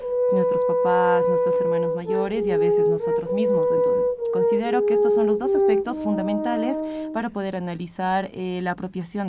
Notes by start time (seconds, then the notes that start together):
0.00 B4
2.05 A4
2.32 G#4
2.99 A#4
3.25 B4
4.18 A#4
4.63 G#4
5.40 G4
5.85 D#4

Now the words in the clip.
nuestros papás, nuestros hermanos mayores y a veces nosotros mismos. Entonces, considero que estos son los dos aspectos fundamentales para poder analizar eh, la apropiación